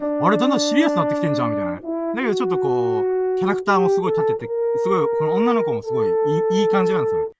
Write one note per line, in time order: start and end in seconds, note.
0.00 1.81 D4
1.83 2.20 E4
2.21 3.66 F#4
3.66 4.02 G4
4.02 4.39 A4
4.40 5.83 A#4
5.83 7.30 A4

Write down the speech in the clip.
あれだんだんシリアスになってきてんじゃんみたいなね。だけどちょっとこう、キャラクターもすごい立ってて、すごい、この女の子もすごいいいい感じなんですよね。